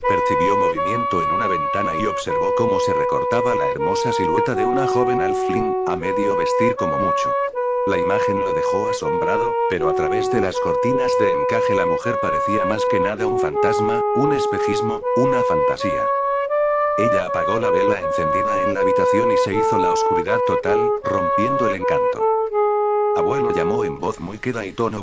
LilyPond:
\new Staff \with { instrumentName = "saxophone" } { \time 4/4 \tempo 4 = 80 b'4 cis''2 b'4~ | b'4 ais'4 fis'2 | b'4 cis''4 b'2 | ais'4 fis'4 b'2 |
cis''4 b'8 fis'8 gis'2 | b'4 cis''4 d''4 cis''8 b'8 | cis''4 b'4 a'4 b'8 gis'8 | cis''4 b'8 a'8 gis'2 | }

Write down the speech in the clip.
percibió movimiento en una ventana y observó cómo se recortaba la hermosa silueta de una joven alfling, a medio vestir como mucho. La imagen lo dejó asombrado, pero a través de las cortinas de encaje la mujer parecía más que nada un fantasma, un espejismo, una fantasía. Ella apagó la vela encendida en la habitación y se hizo la oscuridad total, rompiendo el encanto. Abuelo llamó en voz muy queda y tono